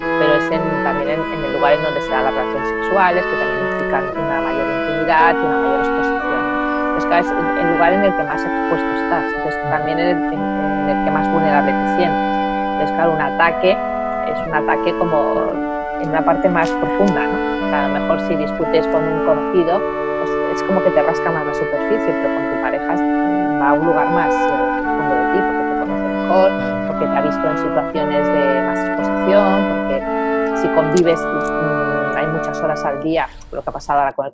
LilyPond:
<<
  \new Staff \with { instrumentName = "flute" } { \time 4/4 \tempo 4 = 58 b'2 cis''4 dis''4 | e''4 fis''4 d''4 g''4~ | g''4 fis''4 g''2~ | g''4 e''4 cis''4 fis''4~ |
fis''4 e''4. d''4.~ | d''4 e''4 fis''4 g''4 | fis''4 e''2 d''8 e''8~ | e''2 d''2 | }
  \new Staff \with { instrumentName = "oboe" } { \time 4/4 gis'8 a'8 b'4. a'4. | b'4 fis'2 g'4 | a'2 b'2~ | b'2 a'2 |
b'2 a'2~ | a'2. b'4 | fis'4 b'4 e'4 a'4 | b'4 a'8 g'8 fis'2 | }
  \new Staff \with { instrumentName = "clarinet" } { \time 4/4 e'2. fis'4 | e'4 cis'4 d'2 | e'4 d'2.~ | d'4 b4 e'4 d'4~ |
d'2 cis'4 fis'4~ | fis'4 e'4 d'2~ | d'2 cis'4 d'4~ | d'4 cis'4 a2 | }
  \new Staff \with { instrumentName = "bassoon" } { \time 4/4 e8 fis8 gis8 e8 a4 gis8 fis8 | gis4 ais4 b2 | cis'4 d'4 g2~ | g4 gis4 a4 d'8 cis'8 |
b8 a8 g4 a4 d4~ | d4 cis'4 d'4 b4 | a4 g4. e8 fis4 | g4 a4 d2 | }
>>